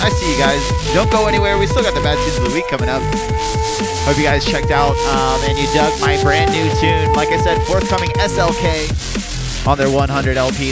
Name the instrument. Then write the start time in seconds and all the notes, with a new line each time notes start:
flute
0.00 B4
0.84 A4
1.67 B4
2.79 A4
4.44 A#4
5.41 A4
5.98 G4
6.54 A4
7.62 A#4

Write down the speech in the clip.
I see you guys. Don't go anywhere. We still got the bad tunes of the week coming up. Hope you guys checked out um, and you dug my brand new tune. Like I said, forthcoming SLK on their 100 LP.